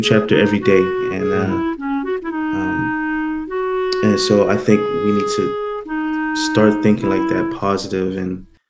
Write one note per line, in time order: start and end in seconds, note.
0.00 0.28 G#4
0.28 0.57 D#4
0.59 1.16 F#4
1.16 1.45 G#4
1.46 1.75 E4
1.77 2.03 C#4
2.03 2.18 F#4
2.22 2.30 E4
2.30 3.47 D#4
3.47 4.64 F#4
4.67 5.83 G#4
5.85 6.98 D#4
6.98 7.56 E4